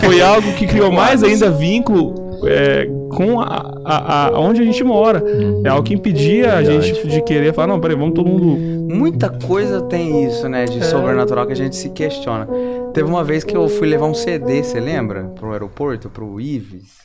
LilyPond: \new Staff \with { instrumentName = "tuba" } { \time 4/4 \tempo 4 = 125 cis4 cis'4 c'4 cis'4 | fis4 gis4 cis2~ | cis8. ais4 b8 a8 gis4 fis16~ | fis8. gis4 a4 ais4 b16~ |
b8. e2~ e16 b,4 | b4 ais4 b8 ais8 gis4 | fis4 cis'4 b4 fis4 | gis4 ais4 b4 fis4 | }